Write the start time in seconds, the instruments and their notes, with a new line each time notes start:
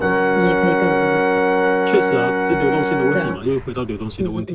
0.00 tuba F#3, trombone C#4, horn A#4, trumpet F#5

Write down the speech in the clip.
你也可以更容易卖掉这样子。确实啊，这流动性的问题嘛，对又回到流动性的问题。